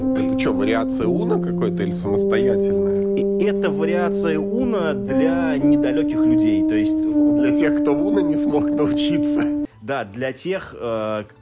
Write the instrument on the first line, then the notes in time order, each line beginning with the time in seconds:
tuba
0.00 C4
1.01 F3
2.04 G3
5.08 C4
5.60 D4
6.10 D#4
7.10 D4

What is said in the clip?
Это что, вариация Уна какой-то или самостоятельная? И это вариация Уна для недалеких людей, то есть... Для тех, кто в Уна не смог научиться. Да, для тех, э,